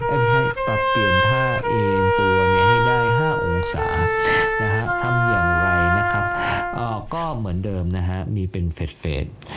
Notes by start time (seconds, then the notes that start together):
0.00 A#4
0.56 C5
1.62 A#4
3.76 A4
4.85 F4